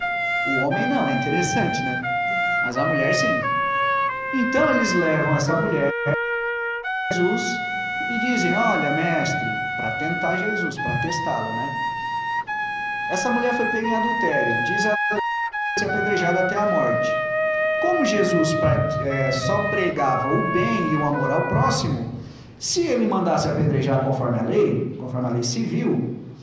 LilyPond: \new Staff \with { instrumentName = "trumpet" } { \time 4/4 \tempo 4 = 88 f''4 g''2 f''4 | dis''4 cis''4 c''2 | ais'2 fis''2~ | fis''2.~ fis''8. gis''16~ |
gis''16 ais''2 gis''4.~ gis''16~ | gis''16 ais''8. gis''4~ gis''16 ais''8 gis''8 fis''8.~ | fis''16 dis''2.~ dis''8. | e''8 dis''8. cis''4.~ cis''16 b'4 | }